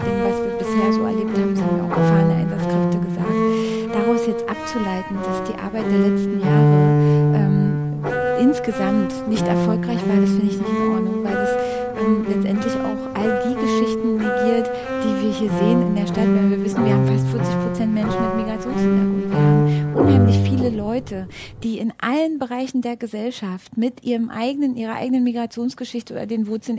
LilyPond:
\new Staff \with { instrumentName = "double bass" } { \time 4/4 \tempo 4 = 93 ais4 a4 g8 f8 e4 | f4 a4 ais4 dis'4 | fis4 g4 d2~ | d8 b4 c'4 f4 g8~ |
g8 a4 b4 a8 g8 c'8~ | c'8 b8 a4 b4 c'4 | f4 g4 c4 f4 | fis4 g4 d4 g,4 | }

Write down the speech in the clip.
dem, was wir bisher so erlebt haben. Das haben ja auch erfahrene Einsatzkräfte gesagt. Daraus jetzt abzuleiten, dass die Arbeit der letzten Jahre ähm, insgesamt nicht erfolgreich war, das finde ich nicht in Ordnung, weil das ähm, letztendlich auch all die Geschichten negiert, die wir hier sehen in der Stadt, wenn wir wissen, wir haben fast 40 Prozent Menschen mit Migrationshintergrund. Wir haben unheimlich viele Leute, die in allen Bereichen der Gesellschaft mit ihrem eigenen, ihrer eigenen Migrationsgeschichte oder den Wurzeln